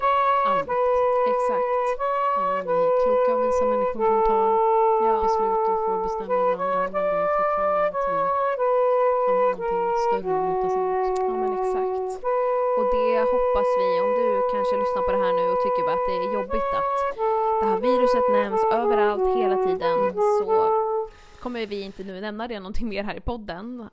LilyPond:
\new Staff \with { instrumentName = "saxophone" } { \time 4/4 \tempo 4 = 91 cis''4 b'2 cis''4 | b'2 a'2~ | a'4. b'8 cis''8 d''4. | cis''4 b'4. ais'4 fis'8~ |
fis'2~ fis'8 b'4.~ | b'1~ | b'4 cis''4 a'4 b'4 | a'8 gis'8 fis'4 b'8 gis'8 a'4 | }